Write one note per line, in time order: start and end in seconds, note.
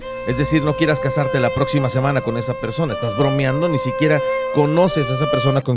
0.01 2.88 C5
2.88 3.42 D5
3.47 4.86 C5
4.86 5.59 D5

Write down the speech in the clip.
es decir, no quieras casarte la próxima semana con esa persona, estás bromeando, ni siquiera conoces a esa persona con